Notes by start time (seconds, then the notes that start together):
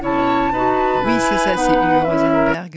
0.00 C#4 E4 C#5 A5
0.52 D#4 F#4 B4
1.02 E4 G#5
1.53 B3 D#4 F#5
2.04 C#4 E4 E5
2.33 A#4